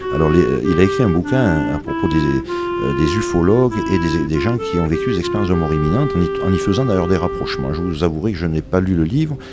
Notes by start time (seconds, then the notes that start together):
0.00 F#4
0.61 G4
1.21 D4
1.84 E4
2.45 F4
3.67 E4
4.31 F4
4.57 A4
4.90 G4
5.20 F4
5.50 G4